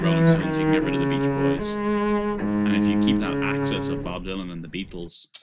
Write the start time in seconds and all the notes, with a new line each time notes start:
0.00 E3
0.41 D#3
0.82 C#3
1.57 G#3
2.41 G#2
3.22 C#3